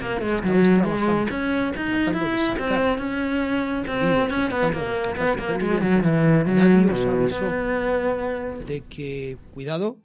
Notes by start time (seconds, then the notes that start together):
0.00 A#3
0.21 G#3
0.43 F#3
0.84 G#3
1.30 C#4
1.76 D#4
2.13 E4
2.58 C4
2.97 C#4
3.87 C4
4.30 C#4
4.50 B3
4.72 A#3
5.16 B3
5.38 A#3
5.60 G#3
5.81 F#3
6.03 E3
6.45 F#3
6.91 B2
7.30 B3